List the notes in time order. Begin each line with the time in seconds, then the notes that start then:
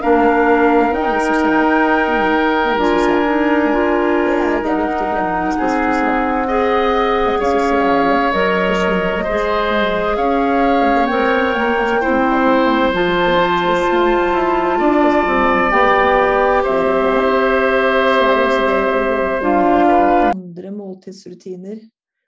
0.00 A#3 D4 A#4 F5
0.90 D#4 G5
2.77 D4 F4 G#5
3.24 D#4
3.71 F4
4.61 D#4 F#5
5.56 C4 G#4
6.47 G#4 D#5
7.39 C#4 C#5 F5
8.32 F#3 A#4 D#5
9.23 G#3 G#4 C5
10.16 C#4 C#5 F5
11.06 C4 A#4 G5
11.58 A#3
12.00 C4 E4 C5
12.93 F3 F4 A5
13.87 F4
14.32 E4
14.79 D4 D5
15.26 C4
15.70 B3 G4 G5
16.62 C4 C5 E5
19.40 D4 F4 F5
19.87 B4